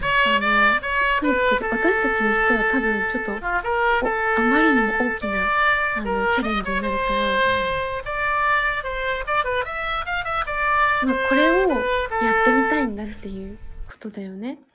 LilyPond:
\new Staff \with { instrumentName = "oboe" } { \time 4/4 \tempo 4 = 149 cis''4 d''4 cis''4 b'4 | a'1~ | a'8 f'8 ais'4 a'2~ | a'4 d''2 ais'4 |
dis''8 cis''8 c''2. | d''2 c''4 d''8 b'8 | e''4 f''8 e''8 d''4. c''8~ | c''4 b'4 a'2 | }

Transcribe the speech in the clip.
あのすとにかくじ私たちにしては多分ちょっとおあまりにも大きなあのチャレンジになるから、まあこれをやってみたいんだっていうことだよね。